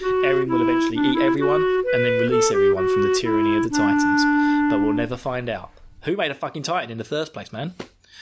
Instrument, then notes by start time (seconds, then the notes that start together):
clarinet
0.00 F#4
0.46 E4
0.92 D4
1.13 E4
1.37 F#4
1.83 B4
2.29 A4
2.53 G4
2.74 F#4
3.21 E4
3.69 D4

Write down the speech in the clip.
Eren will eventually eat everyone and then release everyone from the tyranny of the Titans, but we'll never find out who made a fucking Titan in the first place, man.